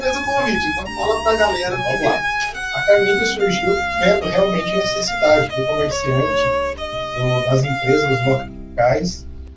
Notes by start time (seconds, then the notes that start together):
0.00 G#5
0.85 A#5
1.71 G#5
2.54 F#5
3.40 F5
4.21 D#5
5.06 F5
5.49 D#5
5.90 C#5
6.77 D#5
7.63 F5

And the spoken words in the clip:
fez o convite. Então fala para a galera o que é. A Carmídia surgiu vendo realmente a necessidade do comerciante, do, das empresas locais,